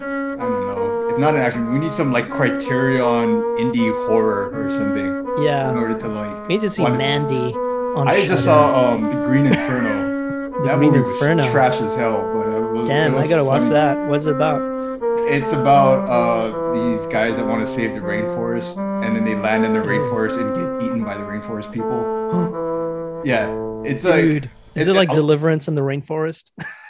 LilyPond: \new Staff \with { instrumentName = "bassoon" } { \time 4/4 \tempo 4 = 80 cis'8 b8 ais4 gis4 cis'8 b8 | ais4 b4 cis'4 b8 a8 | gis4 a4 b4 cis'4 | d'4 cis'4 b4 a4~ |
a2 d'4 c'4 | ais8 a8 g8 f8 e4 c4 | f4 g4 a8 b8 c'4 | gis4 a4 e4 a,4 | }